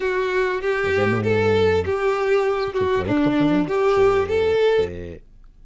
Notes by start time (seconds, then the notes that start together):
0.00 F#4
0.61 G4
1.23 A4
1.85 G4
2.73 F#4
3.07 D4
3.68 G4
4.28 A4